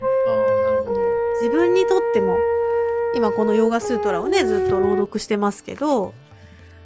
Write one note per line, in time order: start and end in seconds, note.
0.00 0.85 C5
0.86 3.80 A#4
3.80 4.22 G#4
4.22 5.06 F#4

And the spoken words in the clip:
ああ、なるほど。自分にとっても、今このヨガスートラをね、ずっと朗読してますけど、